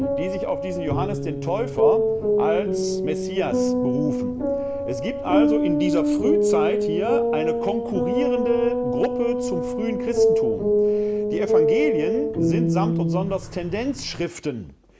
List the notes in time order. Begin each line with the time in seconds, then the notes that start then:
0.00 C#4
0.90 C#3
1.76 A3
2.21 G#3
2.64 F#3
3.50 B3
4.40 C#4
5.30 D4
6.18 G#3
7.05 A#3
7.94 B3
10.14 A3
10.58 G#3
11.46 A3
12.35 E3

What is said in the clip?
die sich auf diesen Johannes, den Täufer, als Messias berufen. Es gibt also in dieser Frühzeit hier eine konkurrierende Gruppe zum frühen Christentum. Die Evangelien sind samt und sonders Tendenzschriften.